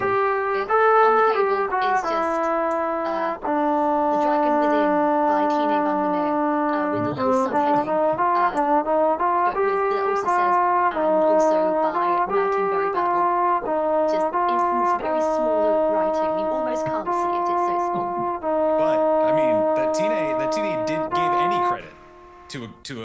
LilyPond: \new Staff \with { instrumentName = "trombone" } { \time 4/4 \tempo 4 = 88 g'4 a'4 g'8 fis'8 e'4~ | e'4 d'2.~ | d'2~ d'8 c'8 d'8 dis'8 | f'8 d'8 dis'8 f'8 g'4 f'4 |
dis'4. f'8 g'4 f'4 | dis'4 f'4 dis'2~ | dis'4 f'2 dis'4~ | dis'2. f'4 | }